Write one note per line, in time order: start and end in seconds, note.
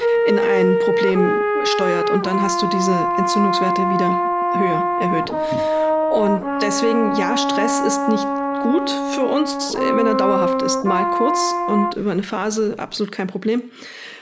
0.00 1.11 A#4
1.14 2.23 G#4
2.23 5.28 F4
5.31 6.40 D#4
6.40 9.74 C#4
9.76 10.85 C4
10.85 11.96 F4